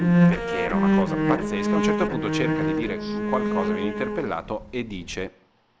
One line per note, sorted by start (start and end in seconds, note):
0.00 0.34 F3
0.34 0.69 A#3
0.71 1.06 G3
1.06 1.39 D#3
1.39 2.10 G#3
2.10 2.81 D#3
2.85 4.28 G#3